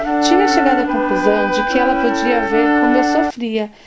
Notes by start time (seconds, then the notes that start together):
0.00 D4 A4 F#5
0.44 C#4
0.85 B3 B4 G5
1.68 C#4 E4
2.07 A4
2.46 D4 F#5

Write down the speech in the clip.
Tinha chegado à conclusão de que ela podia ver como eu sofria.